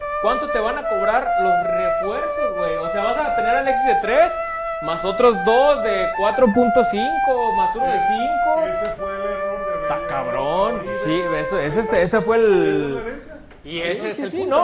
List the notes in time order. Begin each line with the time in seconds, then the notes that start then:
0.00 D5
0.81 E5
1.23 F5
1.63 E5
2.02 D5
2.82 E5
3.23 F5
3.64 G5
4.02 E5
5.32 G5
5.75 E5
6.13 A5
6.32 G5
6.45 A5
6.54 F5
6.94 G5
7.35 A5
7.77 G5
8.17 F5
8.56 E5
8.97 D5
10.85 C5
11.68 A4
12.11 A#4
12.47 G4